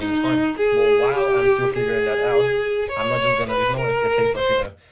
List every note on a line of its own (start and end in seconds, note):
0.00 0.57 D#4
0.57 1.14 G#4
1.14 1.72 G4
1.74 2.88 G#4
2.88 3.46 C#5
3.47 3.76 B4
3.76 4.35 A#4
4.35 4.64 C5